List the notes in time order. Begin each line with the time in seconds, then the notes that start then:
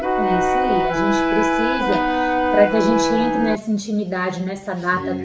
0.00 D#4 F#4 B4 F#5
0.88 E4 G#5
1.78 B3 D#4 F#5
2.66 E3 E4 G#5
3.15 D#4